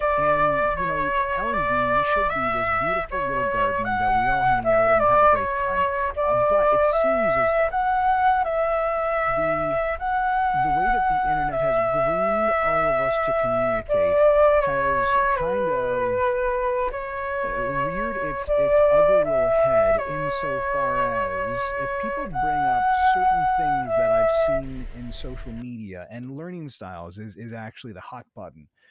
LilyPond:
\new Staff \with { instrumentName = "flute" } { \time 4/4 \tempo 4 = 78 d''4 cis''4 d''4 e''4 | cis''4 fis''4 e''8 d''8 cis''4 | d''4 e''4 fis''4 e''4~ | e''4 fis''2 e''4~ |
e''2 d''4 cis''4 | b'2 cis''2 | d''4 e''4 cis''2~ | cis''4 fis''2 e''4 | }